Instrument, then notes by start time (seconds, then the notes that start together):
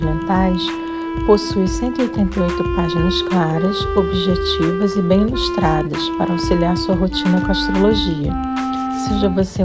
clarinet
0.00 E4
2.34 F4
3.52 G4
5.30 F4
5.90 E4
7.07 D4
8.24 C4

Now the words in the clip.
mentais, possui 188 páginas claras, objetivas e bem ilustradas para auxiliar sua rotina com astrologia. Seja você